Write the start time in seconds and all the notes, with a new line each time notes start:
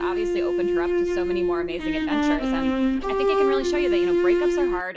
0.00 F4
1.79 D#4
2.09 D4
2.39 C4
3.02 G4
3.60 F4